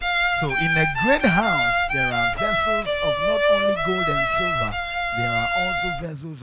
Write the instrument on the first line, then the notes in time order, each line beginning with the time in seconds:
violin
0.01 F5
0.49 G5
0.94 A5
1.20 G5
1.42 F5
1.89 G5
2.11 F5
2.37 E5
2.85 D5
3.76 E5
4.71 F5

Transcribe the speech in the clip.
So, in a great house, there are vessels of not only gold and silver, there are also vessels